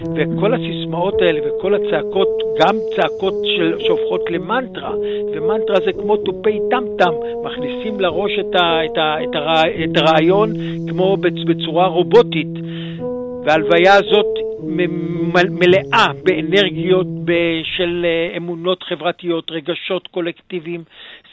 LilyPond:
\new Staff \with { instrumentName = "tuba" } { \time 4/4 \tempo 4 = 111 e2 a4 gis4 | a2 gis4 a4 | fis4 gis4 a4 gis8 fis8 | gis4 ais4 b4 gis4 |
ais4 b4 e2~ | e1 | b4 gis4 a4 dis4 | e4 cis4 dis4 e4 | }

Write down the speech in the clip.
וכל הסיסמאות האלה וכל הצעקות, גם צעקות של, שהופכות למנטרה, ומנטרה זה כמו תופי טם-טם, מכניסים לראש את, ה, את, ה, את, הרע, את הרעיון כמו בצורה רובוטית. וההלוויה הזאת מלאה באנרגיות של אה, אמונות חברתיות, רגשות קולקטיביים,